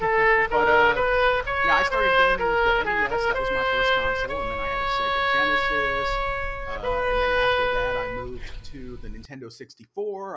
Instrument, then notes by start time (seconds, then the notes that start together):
oboe
0.00 A4
0.50 A#4
0.95 B4
1.46 C#5
1.90 C5
2.39 A#4
2.84 G#4
3.10 A#4
3.34 C5
4.28 C#5
6.82 B4